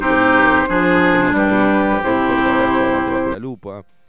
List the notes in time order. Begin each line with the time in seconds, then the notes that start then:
0.00 C4 D#4 G4 C5
0.67 F3 D4 G#4
1.32 G3 G4 B4
2.02 C3 E4 C5